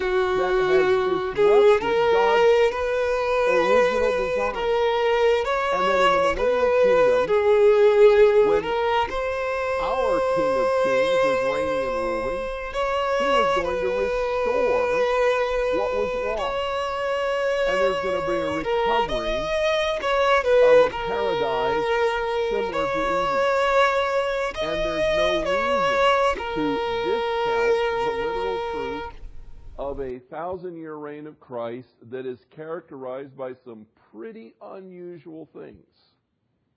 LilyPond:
\new Staff \with { instrumentName = "violin" } { \time 4/4 \tempo 4 = 66 fis'4. gis'8 ais'4 b'4~ | b'4 ais'4 cis''4 b'4 | gis'4. ais'8 c''2~ | c''2 cis''4 b'4~ |
b'2 cis''2~ | cis''8 ais'8 dis''4 cis''8 b'8 ais'4~ | ais'4 cis''2 dis''4 | cis''4 ais'2. | }